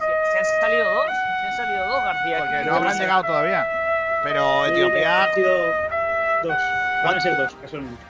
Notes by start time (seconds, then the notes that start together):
0.00 D#5
1.08 F#5
3.22 E5
4.29 D#5
5.90 E5
6.48 F#5